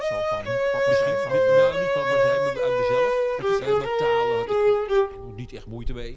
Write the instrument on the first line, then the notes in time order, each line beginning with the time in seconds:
violin
0.00 D#5
0.45 C#5
1.29 C5
1.72 C#5
2.55 B4
3.40 G4
3.65 G#4
3.84 A#4
4.47 G#4
4.87 G4